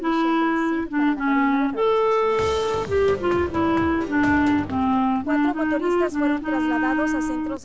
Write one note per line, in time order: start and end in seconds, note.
0.00 0.87 E4
0.88 1.15 D4
1.15 1.73 C#4
1.73 2.88 A4
2.88 3.17 G4
3.20 3.49 F4
3.50 4.07 E4
4.07 4.65 D4
4.67 5.24 C4
5.24 5.52 D4
5.52 5.79 D#4
5.79 6.08 F4
6.10 6.39 D4
6.41 7.57 D#4